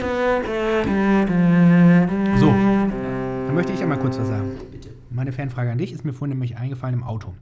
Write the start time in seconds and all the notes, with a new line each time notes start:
0.00 B3
0.46 A3
0.86 G3
1.28 F3
2.07 G3
2.91 C3